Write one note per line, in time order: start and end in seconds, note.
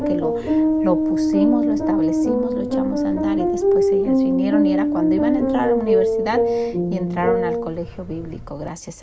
0.00 0.20 D4
0.20 0.43 A#3
0.46 1.32 D#4
1.32 1.77 D4
1.79 2.24 D#4
2.24 2.69 B3
2.70 2.92 C4
2.92 3.14 D4
3.16 3.38 D#4
3.38 3.60 F4
3.60 4.05 G4
4.05 4.49 C4
4.49 4.93 D4
4.93 5.15 D#4
5.17 5.40 D4
5.40 5.62 C4
5.62 5.84 A#3
5.85 6.30 A3
6.33 6.73 A#3
6.73 7.18 F3
7.23 7.68 A#3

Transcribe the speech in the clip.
que lo, lo pusimos, lo establecimos, lo echamos a andar y después ellas vinieron y era cuando iban a entrar a la universidad y entraron al colegio bíblico, gracias